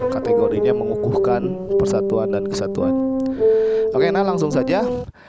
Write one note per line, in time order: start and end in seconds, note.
0.00 0.25 C4
0.25 0.53 A#3
0.55 1.11 G#3
1.12 1.40 G3
1.41 1.68 F#3
1.68 2.79 G3
2.79 3.35 C4
3.38 3.93 A3
3.93 4.49 G3
4.51 4.77 C4
4.77 5.04 B3